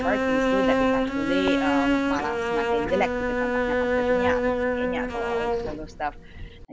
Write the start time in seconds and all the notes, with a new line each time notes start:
0.00 C4
1.08 C#4
2.20 A#3
2.89 B3
5.09 A#3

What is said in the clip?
part we see that it's actually um, malah semakin jelek gitu contohnya conversionnya atau CTA-nya atau all, all those stuff. Nah,